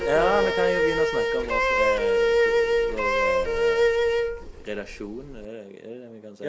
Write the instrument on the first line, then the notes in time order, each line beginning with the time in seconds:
viola
0.00 A#4
1.49 C5
1.97 A#4
2.97 C5
3.45 A#4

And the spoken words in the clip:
Ikke? Ja, vi kan jo begynne å snakke om vår, eh, vår eh, relasjon, er det, det vi kan si?